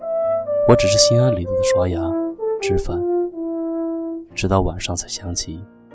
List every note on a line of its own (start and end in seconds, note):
0.00 0.46 E5
0.46 1.40 D5
1.44 1.88 C5
1.88 2.36 E4
2.38 2.60 A4
2.60 2.83 G4
2.88 3.32 F4
3.32 4.26 E4